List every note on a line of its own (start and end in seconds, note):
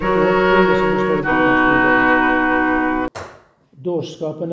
0.00 1.24 F#3
0.00 1.23 F#4
0.00 1.22 A#4
0.00 1.23 C#5
1.22 3.08 B2
1.22 3.08 D#4
1.22 3.08 F#4
1.22 3.08 B4